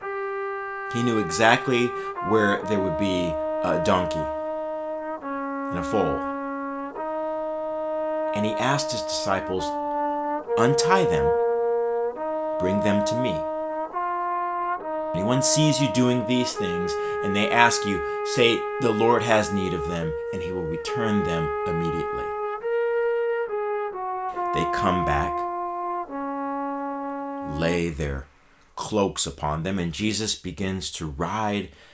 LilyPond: \new Staff \with { instrumentName = "trombone" } { \time 4/4 \tempo 4 = 69 g'2~ g'8 f'8 dis'4~ | dis'2 cis'2 | dis'2. d'4 | ais2 dis'2 |
f'4 dis'2 gis'4~ | gis'2. ais'4 | gis'2 ais'4 gis'8 fis'8 | f'2 cis'2 | }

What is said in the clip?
He knew exactly where there would be a donkey and a foal. And he asked his disciples, Untie them, bring them to me. Anyone sees you doing these things and they ask you, say, The Lord has need of them, and he will return them immediately. They come back, lay their cloaks upon them, and Jesus begins to ride